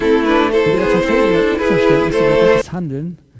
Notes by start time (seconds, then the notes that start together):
0.00 A3 C4 E4 A4
0.24 D4 B4
0.51 E4 A4 C5
0.77 B3 G#4
1.03 C4 A4
1.32 D4
1.57 E4 G#4 B4
2.11 A3 A4 C5